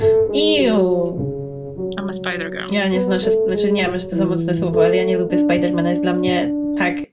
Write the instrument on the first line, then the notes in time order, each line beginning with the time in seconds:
tuba
0.00 A3
0.28 G#3
0.57 F#3
1.17 C#3
1.76 F#3
2.93 B3
3.22 A3
3.52 G#3
3.83 F#3
4.11 E3
4.72 A3
5.29 D4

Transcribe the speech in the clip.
Ew. I'm a Spider-Girl. Ja nie znoszę, znaczy nie wiem, że to za mocne słowo, ale ja nie lubię Spidermana, jest dla mnie tak